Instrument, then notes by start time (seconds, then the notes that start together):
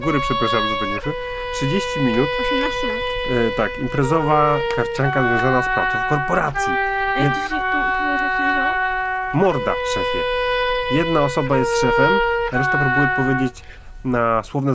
oboe
0.00 C#5
1.02 B4
4.01 A#4
5.00 F#4
6.54 G4
7.49 F#4
9.50 B4
11.50 A#4
12.53 F#4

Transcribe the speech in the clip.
góry przepraszam za te newsy, 30 minut, 18 lat. e, tak, imprezowa karcianka związana z pracą w korporacji. A jak Jed, to się, po- jak się nazywało? morda, szefie. Jedna osoba jest szefem, reszta próbuje odpowiedzieć na słowne